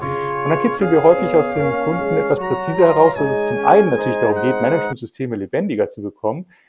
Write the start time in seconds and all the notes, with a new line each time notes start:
0.00 C#3 F4 G#4 C#5
0.78 C#4 G#4 C#5 F5
1.17 B3
1.57 A#3 C#4
1.99 G#3
2.37 F#3 F#4 A#5
2.77 F4
3.15 G#3 D#4 G#5
3.55 C#4
3.94 D#4 C5
4.34 F#5